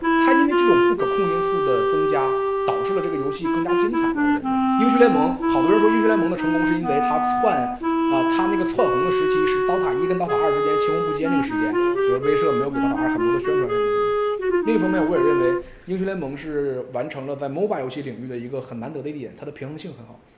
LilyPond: \new Staff \with { instrumentName = "clarinet" } { \time 4/4 \tempo 4 = 123 e'4 f'4 g'2~ | g'2. e'8 f'8 | e'8 d'8 c'2 e'4~ | e'4 dis'4 b2 |
e'2 fis'2~ | fis'4 gis'2 cis'8 dis'8 | f'8 g'8 gis'4 cis'8 dis'8 f'8 fis'8 | gis'4. fis'16 f'16 dis'4 f'4 | }